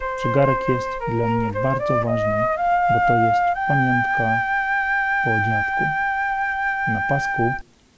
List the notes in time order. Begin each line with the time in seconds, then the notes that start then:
0.00 C5
1.00 A#4
1.53 C5
1.79 D5
2.05 D#5
2.56 F5
3.54 G5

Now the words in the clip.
Zegarek jest dla mnie bardzo ważny, bo to jest pamiątka po dziadku. Na pasku